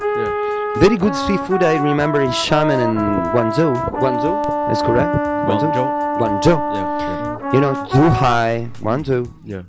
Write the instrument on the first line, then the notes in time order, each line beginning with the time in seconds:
trombone
0.00 G#4
1.04 C#4
1.50 F#4
1.97 E4
2.47 D#4
2.94 E4
3.95 D4
7.39 C#4
7.90 F#4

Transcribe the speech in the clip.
Yeah. Very good seafood. I remember in Xiamen and Guangzhou. Guangzhou is correct. Guangzhou. Guangzhou. Yeah, yeah, You know, Zhuhai, Guangzhou, yeah.